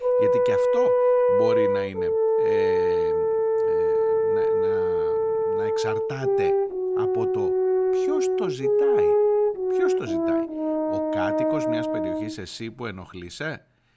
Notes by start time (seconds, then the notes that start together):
0.00 B4
1.94 A4
6.21 G4
6.69 F#4
8.58 G#4
9.55 F#4
10.05 E4
10.47 D#4